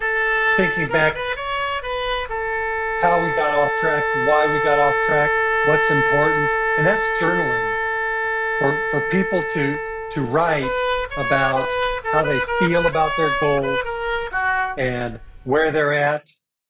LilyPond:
\new Staff \with { instrumentName = "oboe" } { \time 4/4 \tempo 4 = 130 a'2 ais'8 b'8 cis''4 | b'4 a'2.~ | a'1~ | a'1~ |
a'1~ | a'2. b'4 | cis''4 b'4 a'8 b'8 ais'8 b'8 | cis''4. b'8 ais'4 fis'4 | }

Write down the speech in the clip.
thinking back how we got off track, why we got off track, what's important, and that's journaling for for people to to write about how they feel about their goals and where they're at,